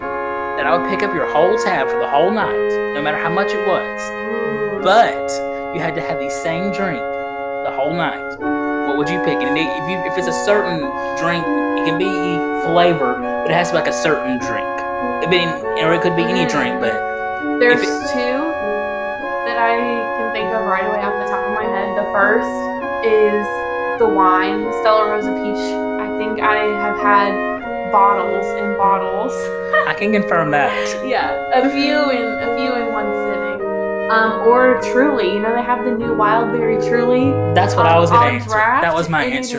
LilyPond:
<<
  \new Staff \with { instrumentName = "trumpet" } { \time 4/4 \tempo 4 = 50 cis''2 dis''2 | f''2. fis''8 gis''8 | a''4 gis''4 fis''4 gis''4~ | gis''4 a''4 fis''4 gis''4~ |
gis''4 a''8 gis''8 ais''4 gis''4 | fis''2 f''8 dis''8 f''4 | dis''2 f''2 | dis''8 cis''8 b'4 ais'8 gis'4. | }
  \new Staff \with { instrumentName = "horn" } { \time 4/4 gis'4 ais'4 c''2 | cis''2. a'8 b'8 | cis''4. b'8 a'4 d''4 | cis''2~ cis''8 a'8 d''4 |
cis''4. b'8 cis''4. b'8 | ais'4 gis'2 cis''4~ | cis''4 c''4 cis''4. c''8 | ais'4. gis'8 g'4 dis'4 | }
  \new Staff \with { instrumentName = "trombone" } { \time 4/4 f'4. fis'8 gis'2~ | gis'2. fis'4~ | fis'4 f'4 fis'2 | f'4 fis'2. |
f'4 fis'2 f'4 | fis'8 f'8 dis'4 f'4 ais'4~ | ais'4 gis'2 cis'4 | dis'2 cis'8 b4. | }
  \new Staff \with { instrumentName = "tuba" } { \time 4/4 cis'8 c'8 ais4 gis2 | cis'2. d'4 | cis'8 b8 cis'8 d'4 cis'8 b4 | cis'8 b8 a4. d'8 cis'8 gis8 |
cis'4 fis8 gis8 ais8 b8 cis'4 | dis'8 cis'8 c'4 cis'8 c'8 ais8 gis8 | fis4 gis4 cis'8 c'8 ais8 gis8 | g4 gis4 dis4 gis,4 | }
>>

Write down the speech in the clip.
that I would pick up your whole tab for the whole night, no matter how much it was, Ooh. but you had to have the same drink the whole night, what would you pick? And if you if it's a certain drink, it can be flavor, but it has to be like a certain drink. It be or it could be any drink, Mm. but There's it- two that I can think of right away off the top of my head. The first is the wine, the Stella Rosa Peach. I think I have had bottles and bottles. I can confirm that. yeah, a few in a few in one sitting. Um, or Truly, you know they have the new Wildberry Truly. That's what I Um, was gonna answer. draft, that was my answer.